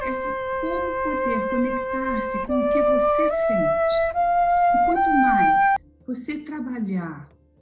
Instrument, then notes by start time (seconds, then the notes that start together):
flute
0.00 C5
2.48 D5
3.30 E5
4.13 F5
4.94 G5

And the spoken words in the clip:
É assim, como poder conectar-se com o que você sente. E quanto mais você trabalhar